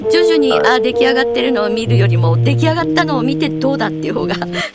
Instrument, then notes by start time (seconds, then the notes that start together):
tuba
0.02 A3
0.92 A#3
1.85 A#2
2.78 D#3
4.18 F3